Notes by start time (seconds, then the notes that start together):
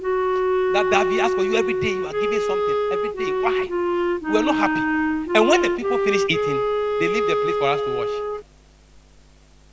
0.00 F#4
2.09 G#4
3.13 F#4
3.67 F4
4.20 D#4
5.25 F4
5.79 G4
6.30 G#4